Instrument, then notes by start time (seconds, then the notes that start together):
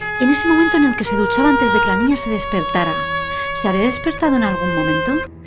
oboe
0.00 G#4
1.05 A#4
2.10 C#5
4.23 C5